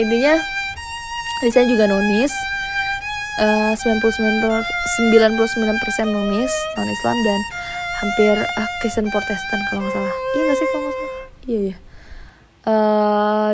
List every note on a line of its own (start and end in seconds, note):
0.00 0.75 G5
0.76 1.51 A#5
1.52 2.27 G#5
2.28 3.00 G5
3.00 3.75 G#5
3.78 4.49 G5
4.49 5.24 F5
5.27 6.02 G5
6.03 6.76 D#5
6.76 7.50 A#5
7.50 9.00 F5
9.05 9.79 G5
9.79 11.29 C5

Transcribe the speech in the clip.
intinya di sana juga nonis. Uh, 99 persen nonis non Islam dan hampir uh, Kristen Protestan kalau nggak salah. Iya nggak sih kalau nggak salah? Iya iya. Uh,